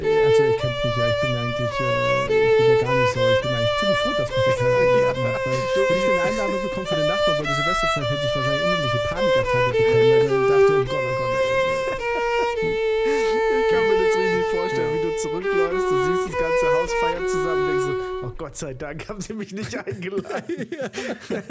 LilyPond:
\new Staff \with { instrumentName = "violin" } { \time 4/4 \tempo 4 = 105 a'4 d''2 cis''4 | a'4 b'8 c''8 d''4. c''8 | b'4 c''2. | d''4 e''4 d''2 |
c''8 b'8 a'4 g'4 c''4~ | c''4 ais'4 a'2~ | a'2. g'8 fis'8~ | fis'8 b'4 ais'8 fis'2 | }